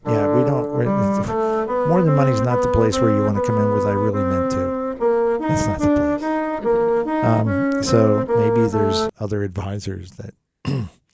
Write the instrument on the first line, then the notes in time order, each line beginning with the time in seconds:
bassoon
0.04 D3
0.84 G3
1.26 A3
1.66 B3
2.06 C4
2.48 B3
2.91 C4
3.33 B3
4.12 C4
4.99 A#3
5.39 D#4
5.78 D4
6.20 D#4
6.63 A#3
7.04 D#4
7.44 C#4
7.85 C4
8.27 A#3
8.71 A3